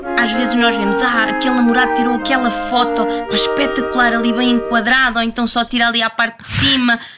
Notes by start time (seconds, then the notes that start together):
0.00 C#4 F4 G#4 F5
0.29 C4 D#4
0.55 A#3 C#4 A#4
0.84 G5
1.10 C4 D#4 G#4 G#5
1.63 A#3 G4 G5
2.17 G#3 C5 F5
2.73 A#3 D4 A#4
3.25 D#3 G4 D#5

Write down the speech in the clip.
às vezes nós vemos, ah, aquele namorado tirou aquela foto pá, espetacular ali bem enquadrado, ou então só tira ali à parte de cima.